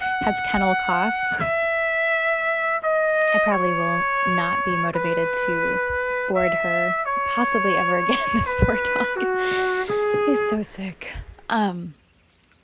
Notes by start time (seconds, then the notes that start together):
0.00 F#5
1.40 E5
2.82 D#5
3.51 C#5
4.93 B4
6.34 E5
7.05 C#5
8.45 B4
9.16 F#4
9.89 G#4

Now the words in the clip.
has kennel cough. I probably will not be motivated to board her possibly ever again. this poor dog is so sick. Um,